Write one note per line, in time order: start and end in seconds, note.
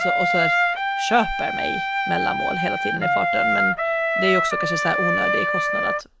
0.00 0.75 F5
0.75 3.00 G5
3.01 3.76 F5
3.77 4.50 E5
4.50 6.00 D5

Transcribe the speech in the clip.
så, och så här, köper mig mellanmål hela tiden i farten. Men det är ju också kanske så här onödig kostnad att